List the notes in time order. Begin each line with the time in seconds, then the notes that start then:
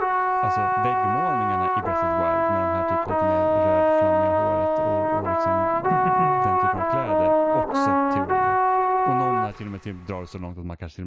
0.00 F#4
1.85 E4
3.09 D#4
5.25 E4
5.84 F#4
6.77 E4
7.06 D#4
7.71 C#4
8.28 F#4